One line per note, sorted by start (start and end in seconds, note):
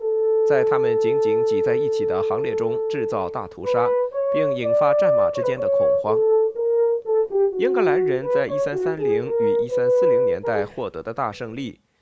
0.00 3.63 A4
3.63 4.11 B4
4.11 4.60 C#5
4.62 5.34 D5
5.34 5.43 C#5
5.43 5.55 B4
5.56 6.05 C#5
6.05 6.54 A4
6.55 7.03 A#4
7.05 7.29 A4
7.30 7.51 G4
7.51 8.21 F#4
8.21 8.46 B4
8.47 8.71 C#5
8.72 8.96 F#4
8.98 9.22 G#4
9.22 9.68 A#4
9.68 10.41 B4
10.43 10.53 A#4
10.53 10.65 G#4